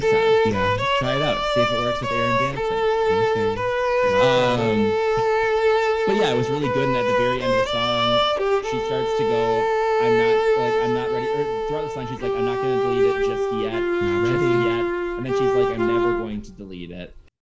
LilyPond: \new Staff \with { instrumentName = "violin" } { \time 4/4 \tempo 4 = 118 a'4 b'8 cis''8 d''2 | cis''4 a'2 b'4~ | b'4 a'2.~ | a'4 b'4. c''8 d''4~ |
d''8 g'8 a'2.~ | a'1 | g'2. f'4~ | f'2 g'4 f'4 | }